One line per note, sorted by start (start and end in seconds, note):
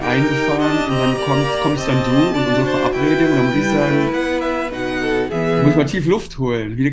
0.00 0.59 D#4
0.00 2.34 G4
0.00 0.59 A#4
0.00 0.60 G5
0.59 0.88 D4
0.59 1.17 D#5
0.59 0.90 A5
0.88 1.16 C4
0.88 1.78 A#5
1.16 1.75 A#3
1.16 1.76 D5
1.75 2.34 C4
1.75 2.34 D#5
1.75 2.91 A5
2.34 2.92 D4
2.34 3.51 F#4
2.34 2.63 D5
2.64 2.93 C5
2.91 3.51 E4
2.91 5.00 B4
2.91 4.09 G5
3.51 3.82 G3
3.51 4.69 E4
3.84 4.12 A3
4.12 4.71 B3
4.12 4.40 F#5
4.40 4.69 E5
4.71 5.30 B2
4.71 5.30 D#4
4.71 5.30 F#5
5.00 5.29 A4
5.29 5.90 E3
5.29 5.92 B3
5.29 5.88 G#4
5.29 5.89 E5